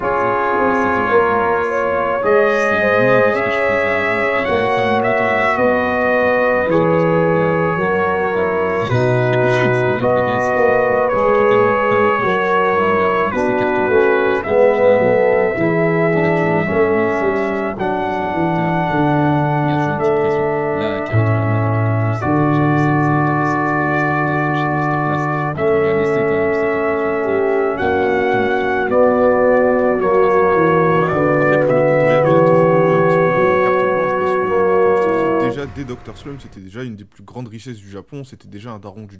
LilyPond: <<
  \new Staff \with { instrumentName = "trumpet" } { \time 4/4 \tempo 4 = 54 cis''2 dis''4 e''4 | fis''8 e''8 dis''4 cis''2 | b'4 dis''4 cis''2 | b'4 e''2. |
fis''2 e''2 | d''2. e''4~ | e''4 fis''4 d''4 cis''4 | d''8 e''8 cis''2. | }
  \new Staff \with { instrumentName = "horn" } { \time 4/4 gis'4 ais'8 cis''4 c''8 cis''4~ | cis''4 b'2 ais'4 | fis'4 b'2 ais'4 | fis'4 b'8 a'8 gis'4 a'4~ |
a'1~ | a'1~ | a'8 g'8 fis'2.~ | fis'4 g'4 fis'4. e'8 | }
  \new Staff \with { instrumentName = "trombone" } { \time 4/4 f'2 gis'2 | fis'2 gis'4 fis'8 e'8 | dis'4 fis'4 gis'4 fis'8 e'8 | d'8 cis'8 b4 e'8 d'8 cis'4 |
d'2. cis'4 | fis'2. cis'4~ | cis'2 b4 ais4 | b2. ais4 | }
  \new Staff \with { instrumentName = "tuba" } { \time 4/4 cis'8 c'8 ais4 gis4 cis'4 | ais4 b4 e4 fis4 | b,4 b8 ais8 gis4 fis4 | b8 a8 gis8 fis8 e4 a8 g8 |
fis8 e8 d4 a4 a,4 | d2. a4~ | a4 ais4 b4 fis8 e8 | d4 e4 fis2 | }
>>